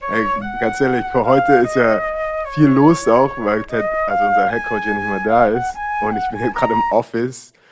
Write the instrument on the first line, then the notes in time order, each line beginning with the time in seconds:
flute
0.01 C#5
0.40 F#5
1.23 F5
1.63 D#5
2.44 C#5
3.69 D#5
4.08 F5
4.49 G#5
5.29 F5
5.51 F#5
5.74 G#5
6.11 F#5
6.32 G#5
6.54 A#5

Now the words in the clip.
Ey, ganz ehrlich, heute ist ja viel los auch, weil Ted, also unser Head Coach ja nicht mehr da ist. Und ich bin jetzt gerade im Office